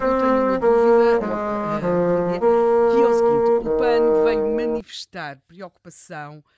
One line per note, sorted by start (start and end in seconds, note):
0.00 0.60 C4
0.60 1.20 A#3
1.20 1.80 G#3
1.80 2.40 F3
2.40 3.60 A#3
3.63 4.81 D#3